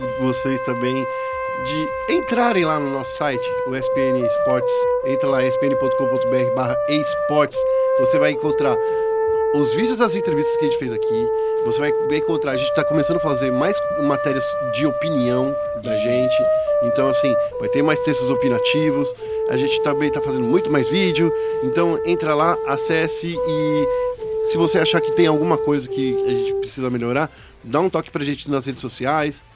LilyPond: \new Staff \with { instrumentName = "horn" } { \time 4/4 \tempo 4 = 72 c''1 | b'8 c''8 d''8 b'8 c''2 | d''4 c''4 a'2 | ais'4 a'2 d''4~ |
d''2. dis''4 | d''4 b'2 a'4~ | a'1 | b'4 a'2 g'4 | }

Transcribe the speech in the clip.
vocês também de entrarem lá no nosso site, o SPN Esportes. Entra lá, spn.com.br barra esportes. Você vai encontrar os vídeos das entrevistas que a gente fez aqui. Você vai encontrar, a gente está começando a fazer mais matérias de opinião da Isso. gente. Então, assim, vai ter mais textos opinativos. A gente também está fazendo muito mais vídeo. Então, entra lá, acesse e se você achar que tem alguma coisa que a gente precisa melhorar, dá um toque pra gente nas redes sociais.